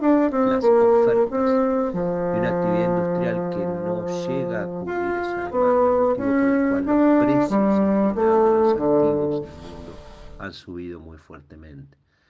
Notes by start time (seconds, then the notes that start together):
0.00 D4
0.31 C4
0.61 A#3
1.30 C4
1.92 F3
4.86 F4
5.51 B3
6.17 C#4
6.85 D4
7.49 G3
8.15 A3
8.76 D3